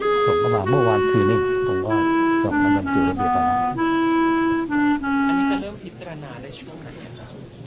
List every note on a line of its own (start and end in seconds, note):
0.00 0.62 G#4
0.63 1.87 F#4
1.87 2.49 E4
2.49 2.80 D4
2.83 3.14 C#4
3.15 3.75 B3
3.75 4.67 E4
4.67 4.98 D4
4.99 5.62 C#4